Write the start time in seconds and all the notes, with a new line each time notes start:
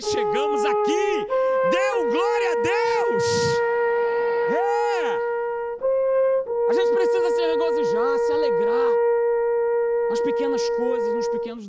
0.02 G#4
1.28 C5
1.91 A#4
5.81 C5
6.46 A#4